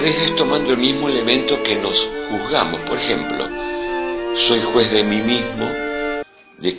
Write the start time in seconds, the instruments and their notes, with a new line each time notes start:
0.00 cello G#3, viola E4, violin B4
0.72 cello A3, violin A4 C#5
2.10 cello D4, viola D4, violin F#5
2.81 violin F5
3.47 viola F4, violin D5 A5
3.85 cello C4
4.15 cello A#3, violin A#5
4.53 cello A3
4.83 cello A#3, viola A#4, violin G5
5.24 cello C4
5.55 cello D4, viola A4, violin F5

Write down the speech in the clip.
veces tomando el mismo elemento que nos juzgamos. Por ejemplo, soy juez de mí mismo, de